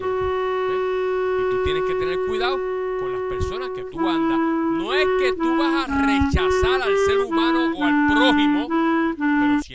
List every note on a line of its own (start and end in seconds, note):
0.00 3.92 F#4
3.94 4.86 E4
4.86 5.34 F#4
5.35 5.83 E4
5.85 6.32 C#4
6.32 6.80 F#4
6.82 7.27 G4
7.27 7.74 E4
7.77 8.66 D4
8.66 9.14 E4
9.17 9.62 D4